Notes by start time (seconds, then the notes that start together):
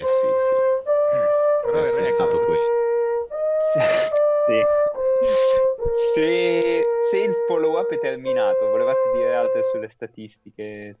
0.00 C5
0.86 D5
1.63 A#4
3.30 D#5
4.12 D5
4.95 C5
5.78 A#4
8.23 C5